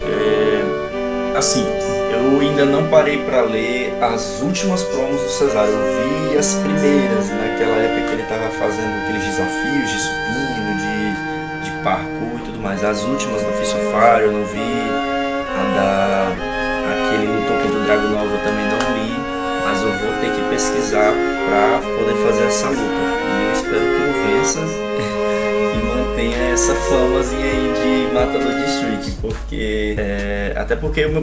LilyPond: <<
  \new Staff \with { instrumentName = "violin" } { \time 4/4 \tempo 4 = 66 d''1~ | d''2 dis''4 d''4 | f''4 g''2.~ | g''2 dis''2 |
f''4 fis''4 gis''8 fis''8 f''8 fis''8 | gis''4 fis''2 f''4 | dis''4 fis''4 f''4 dis''4~ | dis''4 cis''4 dis''4 f''4 | }
  \new Staff \with { instrumentName = "violin" } { \time 4/4 fis'4 g'2.~ | g'4 b'4 c''4 ais'4~ | ais'1~ | ais'2 c''2 |
cis''2 dis''4 cis''4 | dis''4 cis''4 gis'4. ais'8 | c''4 ais'4 gis'8 ais'8 c''4~ | c''4 ais'4 gis'2 | }
  \new Staff \with { instrumentName = "viola" } { \time 4/4 a4 b8 a8 b2~ | b4 g'2. | f'4 dis'2.~ | dis'2. gis'4~ |
gis'4 ais'4 gis'2~ | gis'4 cis'4 dis'4 f'8 g'8 | gis'4 cis'8 dis'8 f'8 g'8 gis'4~ | gis'4 f'8 fis'8 dis'4 cis'4 | }
  \new Staff \with { instrumentName = "cello" } { \time 4/4 d4 g2.~ | g2 c'4 g4 | d'4 dis'2 dis4~ | dis2 gis2 |
cis'4 c'8 ais8 c'4 cis'4 | c'4 ais4 c'4 cis'4 | gis4 ais8 c'8 cis'4 gis4~ | gis4 ais4 c'4 cis'4 | }
>>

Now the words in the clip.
É... Assim, eu ainda não parei para ler as últimas promos do Cesário. Eu vi as primeiras, naquela época que ele tava fazendo aqueles desafios de supino, de, de parkour e tudo mais. As últimas da Fist of Fire eu não vi. A da. Aquele lutou contra o Drago Nova eu também não li. Mas eu vou ter que pesquisar para poder fazer essa luta. E eu espero que eu vença. e mantenha essa famazinha aí de matador de streak, porque é, até porque o meu